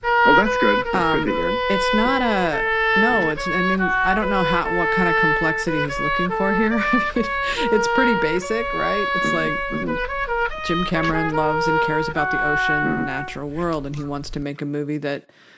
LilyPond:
\new Staff \with { instrumentName = "oboe" } { \time 4/4 \tempo 4 = 143 ais'4 b'4 ais'4 b'4~ | b'2 a'2 | cis''4 fis'4 b'4 a'4~ | a'4. b'8 cis''4 a'4 |
d''4 cis''4 ais'2 | cis''2.~ cis''8 b'8 | cis''8 ais'8 dis''4 cis''8 gis'8 ais'4~ | ais'4 fis'2. | }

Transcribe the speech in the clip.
Oh, that's good. That's good to Um, hear. It's not a no. It's I mean I don't know how what kind of complexity he's looking for here. I mean, it's pretty basic, right? It's like mhm. Jim Cameron loves and cares about the ocean, Mm-hmm. natural world, and he wants to make a movie that